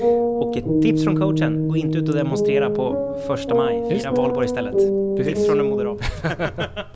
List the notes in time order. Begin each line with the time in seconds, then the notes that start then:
0.00 A#3
0.65 D#3
2.30 G#3
2.88 C#4
3.48 A#3
4.10 B3
4.73 G3
5.33 G#3